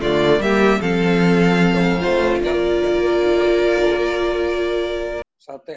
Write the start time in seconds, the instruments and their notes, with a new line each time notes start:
0.00 cello D3, viola A3, violin F4 D5
0.39 cello G3, viola A#3, violin G4 E5
0.80 cello F3, viola C4, violin A4 F5
1.99 cello A3, viola F4, violin C5
2.41 cello A#3, violin A#4 D5